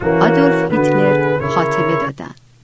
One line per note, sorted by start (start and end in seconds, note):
0.00 0.69 E3
0.00 0.70 A#3
0.00 0.71 C#4
0.00 0.70 F#4
0.69 1.39 D3
0.69 1.40 B3
0.69 1.03 F#4
0.69 1.40 B4
1.03 1.38 G#4
1.40 2.09 C#3
1.40 2.09 E4
1.40 2.09 A#4
1.40 2.09 C#5